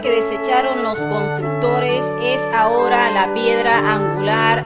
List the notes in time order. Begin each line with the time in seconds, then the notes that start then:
0.00 A3 C#4 A4 E5
0.93 D3 D4 F#5
1.40 C#4 E5
1.86 F#3 D4 D5
2.75 G3 C5
3.23 G4 B4
3.72 D3 A4
4.16 F#4 B4